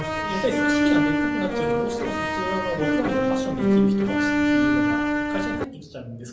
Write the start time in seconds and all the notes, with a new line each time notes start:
0.00 D#4
0.50 D4
1.50 A#3
2.04 D#4
2.79 D4
3.07 C4
3.58 G3
4.07 D4